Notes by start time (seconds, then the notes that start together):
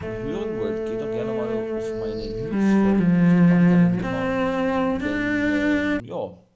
0.01 A3
2.51 G3
2.99 F3
4.03 C4
5.00 D4